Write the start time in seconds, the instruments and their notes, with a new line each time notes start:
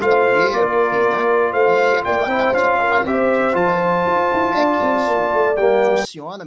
0.00 tuba A3, trombone F4, horn C5, trumpet F5
0.52 tuba A#3, horn A#4, trumpet D5
1.52 tuba A3, horn C5, trumpet F5
2.04 tuba A#3, horn D5, trumpet G5
2.26 tuba C4, trombone E4, horn C5
2.53 tuba C#4, trombone F4, trumpet F5
2.80 horn A#4
3.04 tuba C4, trombone G4, horn C5, trumpet E5
3.52 tuba F3, trombone F4, trumpet A5
4.05 tuba F4
4.33 tuba E4
4.53 tuba D4, horn D5
4.82 tuba C4
5.07 tuba A#3
5.33 tuba A3
5.56 tuba G3, trombone A#3, trumpet G5